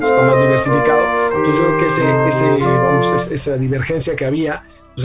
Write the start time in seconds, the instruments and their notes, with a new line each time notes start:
0.00 tuba A3, trombone C4, horn C5, trumpet F5
0.32 trumpet D#5
0.64 tuba A#3, trombone F4, horn A#4, trumpet D5
1.30 tuba D#3, trombone G4, trumpet C5
1.97 tuba C3, trombone D#4, horn A4
2.31 horn G4
2.60 tuba F3, trombone F4, horn A4, trumpet D5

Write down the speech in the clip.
está más diversificado, entonces yo creo que ese, ese vamos, esa divergencia que había pues,